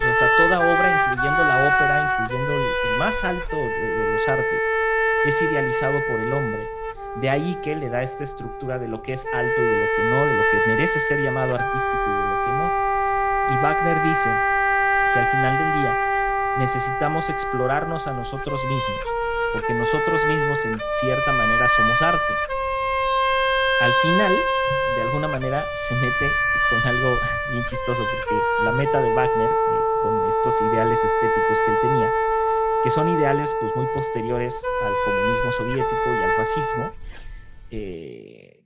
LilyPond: \new Staff \with { instrumentName = "oboe" } { \time 4/4 \tempo 4 = 52 a'8 g'8 fis'4 b'4 a'4~ | a'2 g'2 | a'2 g'2~ | g'1 |
c''8 ais'8 a'4 d''4. c''8~ | c''2 d''2 | c''8 ais'8 a'2.~ | a'2 b'4 a'4 | }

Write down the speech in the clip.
o sea, toda obra, incluyendo la ópera, incluyendo el, más alto de, de, los artes, es idealizado por el hombre. De ahí que le da esta estructura de lo que es alto y de lo que no, de lo que merece ser llamado artístico y de lo que no. Y Wagner dice que al final del día necesitamos explorarnos a nosotros mismos, porque nosotros mismos en cierta manera somos arte. Al final, de alguna manera, se mete con algo bien chistoso, porque la meta de Wagner, eh, con estos ideales estéticos que él tenía, que son ideales pues muy posteriores al comunismo soviético y al fascismo, eh,